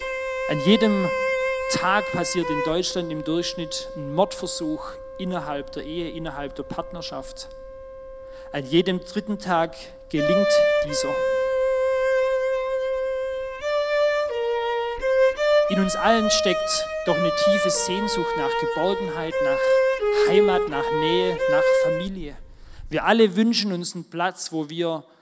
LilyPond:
\new Staff \with { instrumentName = "violin" } { \time 4/4 \tempo 4 = 87 c''2.~ c''8 b'8 | c''1~ | c''1~ | c''2~ c''8. d''4 c''16~ |
c''2.~ c''8. d''16~ | d''8. ais'4 c''8 d''8 dis''4~ dis''16~ | dis''8. d''4 ais'2~ ais'16 | c''4 gis'4 ais'4 c''4 | }